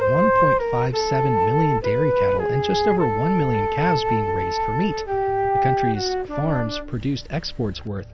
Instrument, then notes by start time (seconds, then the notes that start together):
flute
0.00 C5
0.59 A#4
0.92 A4
1.82 B4
2.38 G#4
2.98 A4
5.06 G4
5.94 F#4
6.28 D4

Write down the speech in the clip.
1.57 million dairy cattle and just over 1 million calves being raised for meat. The country's farms produced exports worth